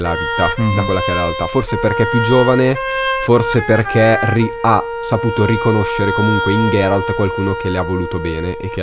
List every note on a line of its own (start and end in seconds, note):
0.04 0.56 A#4
0.56 1.66 C5
1.67 2.74 A#4
2.74 3.29 C5
3.32 3.57 A#4
3.57 3.84 G#4
3.84 4.38 G4
4.38 8.78 A#4